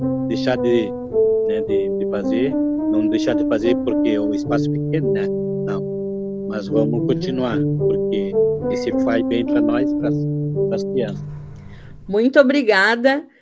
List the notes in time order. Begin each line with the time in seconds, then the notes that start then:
0.00 C4
0.55 B3
1.12 A3
1.67 G3
2.22 C4
2.50 D4
2.77 D#4
3.31 D4
3.64 C4
3.89 D4
4.45 D3
5.01 G3
6.68 D3
6.96 E3
7.20 F#3
7.51 D3
7.79 G3
8.32 A3
8.62 B3
8.91 C4
9.46 D4
10.00 D3
10.54 G3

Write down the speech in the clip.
deixar de né, de, de fazer, não deixar de fazer porque o espaço é pequeno, né? Não. Mas vamos continuar porque esse faz bem para nós e para as crianças. Muito obrigada.